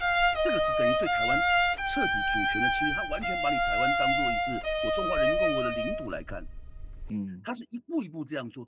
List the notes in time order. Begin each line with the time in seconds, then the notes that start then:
0.00 F5
0.35 D#5
1.05 F5
1.77 G5
3.22 F5
4.63 D#5